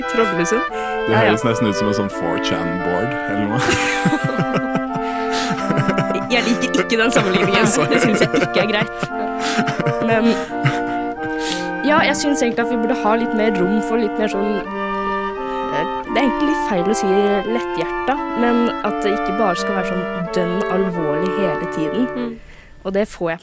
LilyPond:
<<
  \new Staff \with { instrumentName = "flute" } { \time 4/4 \tempo 4 = 86 g''4 fis''8 e''8 d''4 e''4 | f''4 g''4 e''4 f''4 | e''4 d''2.~ | d''4 f''4 d''8 dis''8 f''4 |
g''2 f''2~ | f''4 ais''4 a''4 ais''8 a''8 | g''4 a''2 f''4 | e''2 d''2 | }
  \new Staff \with { instrumentName = "oboe" } { \time 4/4 e''8 d''8 c''4 b'4 a'4~ | a'4 g'2 a'4 | e'4 a'4 f'2~ | f'2. ais'4~ |
ais'1~ | ais'8 c''8 d''4 dis''4 d''4 | c''4. d''8 e''4 d''4~ | d''4 cis''4 a'2 | }
  \new Staff \with { instrumentName = "clarinet" } { \time 4/4 b'4 a'4. g'8 e'4 | d'2 c'2~ | c'2 ais2~ | ais4 c'4 ais8 c'8 d'4 |
dis'2 d'2~ | d'4 g'2 f'4 | g'4 f'4 e'4 a'4 | ais'4 a'8 g'8 fis'2 | }
  \new Staff \with { instrumentName = "bassoon" } { \time 4/4 e'4 a4 b4 cis'4 | d'4 b4 c'4 a4 | g4 f4 ais,2~ | ais,4 a4 ais4 ais,4 |
dis8 f8 g8 dis8 ais2~ | ais8 a8 g4 c'4 d'4 | e'4 f'4 cis'4 d'4 | g4 a4 d2 | }
>>